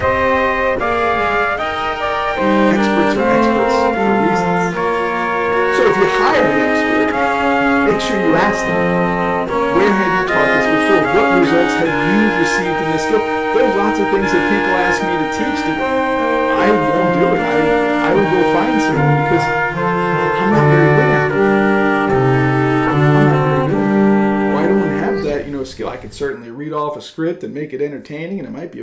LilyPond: <<
  \new Staff \with { instrumentName = "trumpet" } { \time 4/4 \tempo 4 = 76 dis''4 f''4 g''2 | f''2 cis''2 | dis''4 f''4 dis''2 | cis''4 dis''4 f''8 fis''8 gis''4 |
g''2 gis''4 g''4~ | g''4 f''2 g''4 | f''4 c''4 d''4 ais'4 | a'2 g'2 | }
  \new Staff \with { instrumentName = "saxophone" } { \time 4/4 c''4 d''4 dis''8 d''8 c''8 ais'8 | c''8 ais'8 a'4 ais'2 | gis'2. a'4 | ais'4 gis'2 ais'4~ |
ais'1 | c''2 ais'2~ | ais'4 a'2 g'4~ | g'4 fis'4 d'2 | }
  \new Staff \with { instrumentName = "cello" } { \time 4/4 g'4 gis'4 ais'4 dis'8 d'8 | c'4 f'2 fis'4 | dis'4 cis'4 c'2 | cis'8 fis'8 f'8 dis'8 cis'8 dis'8 f'4 |
dis'2 f'4 dis'4~ | dis'2 d'4 dis'4 | f'2 fis'4 d'4 | dis'4 d'8 c'8 ais2 | }
  \new Staff \with { instrumentName = "double bass" } { \time 4/4 c'4 ais8 gis8 dis'4 g4 | a4 g8 f8 ais2 | c'4 cis'4 gis8 fis8 f4 | ais4 c'4 cis'4 d'4 |
dis'2 d'4 dis'8 d'8 | c'8 ais8 gis8 f8 ais4 dis4 | d8 dis8 f8 dis8 d4 g4 | c4 d4 g2 | }
>>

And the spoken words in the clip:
Okay. Experts are experts for reasons. So if you hire an expert, make sure you ask them where have you taught this before? What results have you received in this skill? There's lots of things that people ask me to teach that I won't do it. I I will go find someone because I'm not very good at it. I'm not very good at it. Or I don't have that, you know, skill. I could certainly read off a script and make it entertaining and it might be